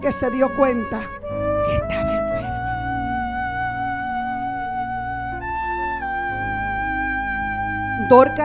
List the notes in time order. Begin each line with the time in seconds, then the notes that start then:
0.01 C#5
1.22 D5
1.81 E5
2.41 F#5
5.40 A5
5.99 G5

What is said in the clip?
que se dio cuenta que estaba enferma? Dorca